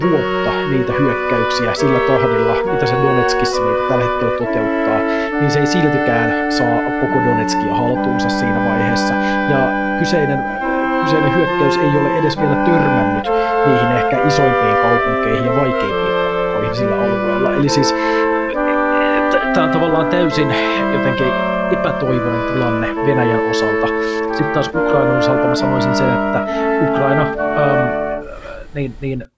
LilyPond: <<
  \new Staff \with { instrumentName = "flute" } { \time 4/4 \tempo 4 = 68 cis''4 d''4 e''4 fis''4 | d''4 e''4 fis''2 | a''4 g''2.~ | g''4 a''4 g''4 f''4~ |
f''4 e''4 d''2 | c''4 d''4 e''2 | d''2 cis''2 | d''4 e''2 d''4 | }
  \new Staff \with { instrumentName = "oboe" } { \time 4/4 ais'4 b'4 cis''8 b'8 cis''4 | b'4 a'2.~ | a'4 b'2. | c''2 b'4 c''4 |
d''4. c''4. b'4 | a'4 g'2 c''4~ | c''4 b'4 a'4. g'8 | f'4 ais'4 a'8 g'8 fis'4 | }
  \new Staff \with { instrumentName = "clarinet" } { \time 4/4 fis'2 g'4 fis'4~ | fis'4 e'4 d'2~ | d'1 | e'4 f'8 e'8 d'4 a'4 |
g'4. a'16 ais'16 a'4 g'8 f'8 | e'4 d'4 c'8 d'8 e'4 | a4 e'2. | d'2 cis'4 a4 | }
  \new Staff \with { instrumentName = "bassoon" } { \time 4/4 fis4 b4 ais2 | b4 cis'4 d'2 | fis4 g2. | c'4 f4 g4 a4 |
b4 c'4 f4 g4 | a4 b4 c'8 b8 a8 g8 | fis4 gis4 a2 | ais8 a8 g4 a4 d4 | }
>>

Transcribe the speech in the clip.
vuotta niitä hyökkäyksiä sillä tahdilla, mitä se Donetskissa niitä tällä hetkellä toteuttaa, niin se ei siltikään saa koko Donetskia haltuunsa siinä vaiheessa. Ja kyseinen, äh, kyseinen hyökkäys ei ole edes vielä törmännyt niihin ehkä isoimpiin kaupunkeihin ja vaikeimpiin paikkoihin sillä alueella. Eli siis tämä on tavallaan täysin jotenkin epätoivoinen tilanne Venäjän osalta. Sitten taas Ukrainan osalta mä sanoisin sen, että Ukraina, ähm, niin, niin